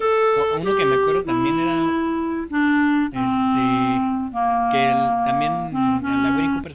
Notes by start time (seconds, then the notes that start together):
0.00 A4
0.62 G4
1.24 E4
2.49 D4
3.12 C4
4.32 A#3
5.71 C4
6.01 C#4